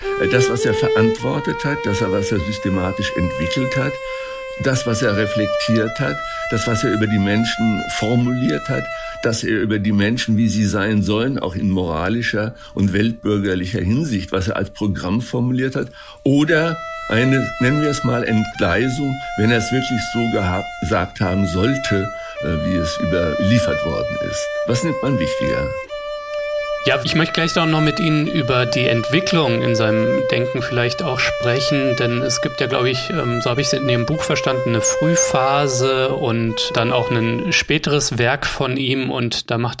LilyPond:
\new Staff \with { instrumentName = "violin" } { \time 4/4 \tempo 4 = 51 g'8 a'8 ais'4 c''2 | d''4 e''4 f''4 e''4 | d''1~ | d''2 e''4. f''16 g''16 |
f''2 e''4 d''4~ | d''4 c''4 d''4 e''4 | d''4 c''4 d''2 | e''8 d''8 c''2 b'4 | }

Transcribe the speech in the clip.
Äh, das, was er verantwortet hat, das, was er systematisch entwickelt hat, das, was er reflektiert hat, das, was er über die Menschen formuliert hat, dass er über die Menschen, wie sie sein sollen, auch in moralischer und weltbürgerlicher Hinsicht, was er als Programm formuliert hat, oder eine, nennen wir es mal, Entgleisung, wenn er es wirklich so gesagt haben sollte, äh, wie es überliefert worden ist. Was nimmt man wichtiger? Ja, ich möchte gleich auch noch mit Ihnen über die Entwicklung in seinem Denken vielleicht auch sprechen, denn es gibt ja, glaube ich, ähm, so habe ich es in Ihrem Buch verstanden, eine Frühphase und dann auch ein späteres Werk von ihm und da macht